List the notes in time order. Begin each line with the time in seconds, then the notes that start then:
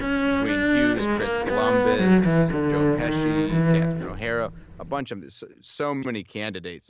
0.00 C#4
0.46 D4
0.99 G#3
1.20 A#3
1.49 B3
1.98 F#3
2.25 E3
2.52 D3
2.99 D#3
3.50 E3